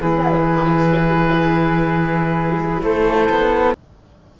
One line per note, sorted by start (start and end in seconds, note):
0.00 2.82 E3
0.00 3.74 E4
0.00 2.81 G#4
0.00 2.82 B4
2.82 3.29 A3
2.82 3.74 A4
2.82 3.74 C5
3.29 3.74 B3